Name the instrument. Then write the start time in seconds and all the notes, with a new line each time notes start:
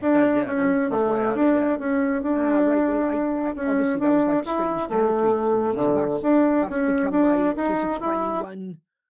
bassoon
0.01 D4
0.46 C#4
0.90 A3
1.34 D4
1.79 C#4
2.22 D4
3.55 C#4
3.99 D4
4.45 E4
4.89 A3
5.74 D3
6.22 D4
6.69 C#4
7.11 D4
7.56 D#4
8.00 E4